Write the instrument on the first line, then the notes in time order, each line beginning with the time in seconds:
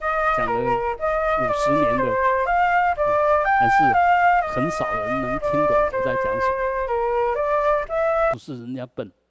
flute
0.00 D#5
0.46 A#4
0.99 D#5
1.48 D5
1.97 C5
2.46 F5
2.96 D5
3.44 G5
3.93 F5
4.42 D#5
5.41 D5
5.92 C5
6.87 A#4
7.35 D5
7.88 E5